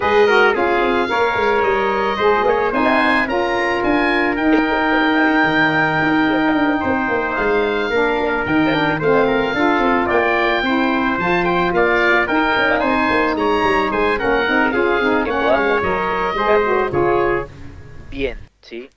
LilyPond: <<
  \new Staff \with { instrumentName = "oboe" } { \time 4/4 \tempo 4 = 110 dis''4 f''2 dis''4~ | dis''4 gis''4 ais''4 gis''4 | g''1~ | g''4. f''2 g''8~ |
g''8 f''2 g''4.~ | g''8 a''8 g''8 f''4 g''4 gis''8~ | gis''8 ais''4 gis''8 fis''4 f''4 | fis''8 f''8 dis''2 cis''4 | }
  \new Staff \with { instrumentName = "trumpet" } { \time 4/4 b'8 ais'8 gis'4 cis''2 | c''8 cis''8 c''4 ais'2~ | ais'1~ | ais'8 c''2 ais'4.~ |
ais'8 c''8 ais'8 a'4 d''4 c''8~ | c''4. d''4 ais'4 c''8~ | c''8 cis''4 c''8 ais'4 gis'4 | cis''2 c''4 gis'4 | }
  \new Staff \with { instrumentName = "saxophone" } { \time 4/4 gis'8 fis'8 f'4 ais'2 | gis'4 dis'4 f'2 | dis'1~ | dis'2~ dis'8 d'4 dis'8 |
d'8 c'4 f'2 e'8~ | e'8 f'2 dis'4.~ | dis'2 cis'8 dis'8 f'8 dis'8 | cis'4 ais'4 gis'8 fis'8 f'4 | }
  \new Staff \with { instrumentName = "tuba" } { \time 4/4 gis4 cis'8 c'8 ais8 gis8 g4 | gis8 ais8 c'4 cis'4 d'4 | dis'2 dis4 dis'4 | d'8 c'8 ais8 gis4 ais4 dis8~ |
dis8 a4 d'8 c'8 ais4 c'8~ | c'8 f4 ais4 dis'8 cis'8 c'8 | ais8 gis8 g8 gis8 ais8 c'8 cis'8 c'8 | ais8 gis8 fis4 gis4 cis4 | }
>>